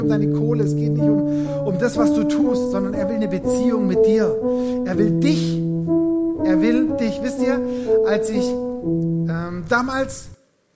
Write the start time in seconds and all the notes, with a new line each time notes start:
0.00 D3
0.98 D4
1.44 C#4
1.95 D4
2.43 B3
2.93 C#4
3.43 B3
3.93 A3
4.41 B3
4.93 E3
5.86 E4
6.38 D#4
6.88 C#4
7.37 B3
7.85 A3
8.34 B3
8.82 E3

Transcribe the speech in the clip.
um deine Kohle, es geht nicht um, um das, was du tust, sondern er will eine Beziehung mit dir. Er will dich. Er will dich. Wisst ihr, als ich ähm, damals